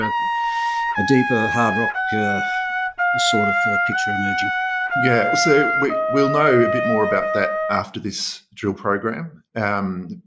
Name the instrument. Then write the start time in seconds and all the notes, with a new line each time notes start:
trumpet
0.00 A#5
0.94 G#5
1.93 F#5
2.97 F5
3.91 F#5
4.90 F5
5.89 D#5